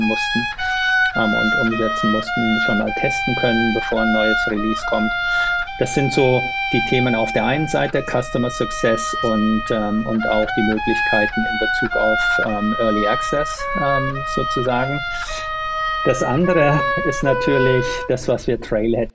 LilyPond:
\new Staff \with { instrumentName = "oboe" } { \time 4/4 \tempo 4 = 106 gis''4 fis''4 f''4 dis''4 | f''4 g''2 f''4 | dis''8 f''4. g''2~ | g''2 dis''2~ |
dis''2 f''8 fis''8 gis''4 | fis''4 f''4 dis''2 | cis''4 dis''4 f''4 dis''4~ | dis''4 cis''4. b'4. | }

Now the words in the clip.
mussten ähm, und umsetzen mussten, schon mal testen können, bevor ein neues Release kommt. Das sind so die Themen auf der einen Seite, Customer Success und, ähm, und auch die Möglichkeiten in Bezug auf ähm, Early Access ähm, sozusagen. Das andere ist natürlich das, was wir Trailhead